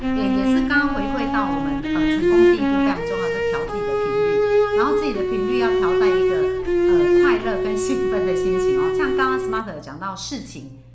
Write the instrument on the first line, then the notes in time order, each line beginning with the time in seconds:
viola
0.00 C4
0.70 C#4
1.84 D#4
2.21 F4
2.57 C#4
2.96 A#4
3.68 G#4
5.14 F#4
6.65 F4
7.40 F#4